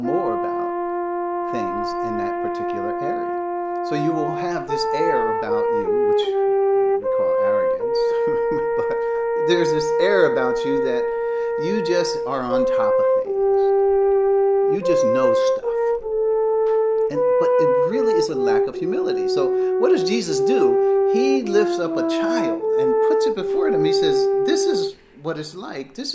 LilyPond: \new Staff \with { instrumentName = "horn" } { \time 4/4 \tempo 4 = 77 f'1~ | f'2 a'4 ais'8 gis'8 | g'4 c''4 ais'2~ | ais'1 |
c''4 g'2 c''4 | ais'8 a'4. b'4 a'8 g'8 | fis'2 g'4. f'8 | e'4 a'4 g'2 | }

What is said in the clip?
more about things in that particular area. So you will have this air about you, which we call arrogance, but there's this air about you that you just are on top of things. You just know stuff. And, but it really is a lack of humility. So, what does Jesus do? He lifts up a child and puts it before them. He says, This is what it's like. This